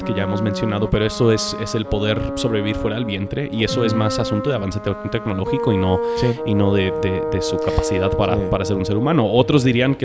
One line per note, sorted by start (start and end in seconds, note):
0.00 0.91 F#3
0.92 1.81 G#3
1.81 3.63 C#3
3.64 4.54 C4
4.54 5.43 G#3
5.43 6.34 A#3
6.34 9.98 D#3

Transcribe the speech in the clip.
que ya hemos mencionado, pero eso es, es el poder sobrevivir fuera del vientre, y eso es más asunto de avance tec- tecnológico y no, Sí. y no de, de- de su capacidad para, Sí. para ser un ser humano. Otros dirían que